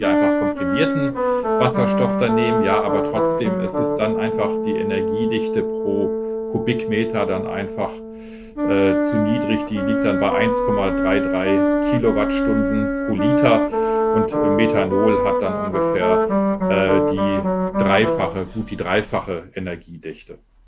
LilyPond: \new Staff \with { instrumentName = "bassoon" } { \time 4/4 \tempo 4 = 105 d'4 cis'4 b8 a8 g4 | a4 d8 e8 fis8 d8 a4~ | a1~ | a2. d'4~ |
d'4 cis'4 b4 cis'4 | d'4 cis'2 d'4 | a4 d4 b4 gis8 e8 | a8 g8 fis8 d8 g8 fis8 g8 e8 | }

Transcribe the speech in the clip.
ja einfach komprimierten Wasserstoff da nehmen. Ja, aber trotzdem, es ist dann einfach die Energiedichte pro Kubikmeter dann einfach äh, zu niedrig. Die liegt dann bei 1,33 Kilowattstunden pro Liter. und äh, Methanol hat dann ungefähr äh, die dreifache, gut die dreifache Energiedichte.